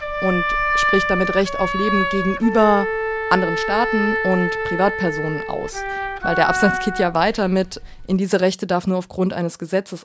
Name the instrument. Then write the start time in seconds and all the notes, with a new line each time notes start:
oboe
0.00 D5
1.44 C#5
2.41 A4
5.72 G4
6.21 F#4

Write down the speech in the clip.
und spricht damit Recht auf Leben gegenüber anderen Staaten und Privatpersonen aus. Weil der Absatz geht ja weiter mit, in diese Rechte darf nur aufgrund eines Gesetzes